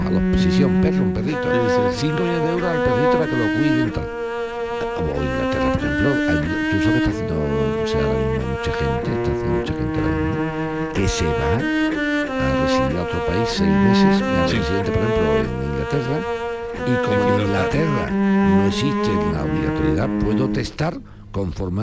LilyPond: \new Staff \with { instrumentName = "cello" } { \time 4/4 \tempo 4 = 93 fis2 b4 ais4 | b4 dis'4 ais2 | c'4 d'4 dis'4 a4~ | a4 ais4 ais,4 dis4~ |
dis4 ais4 dis'8 d'8 c'4 | ais4 g4 c'8 ais8 a4 | ais2 b4 ais8 gis8 | g4 gis4 dis4 gis,4 | }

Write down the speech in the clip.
a los sí, sí, a un perro, un perrito. 5 millones de euros al perrito para que lo cuiden, tal. O Inglaterra, por ejemplo, hay- tú sabes que está haciendo, o sea, ahora mismo mucha gente, está haciendo mucha gente ahora mismo, que se va a residir a otro país seis meses. Me hago Sí. residente, por ejemplo, en Inglaterra, y como en. Inglaterra no existe la obligatoriedad, puedo testar conforme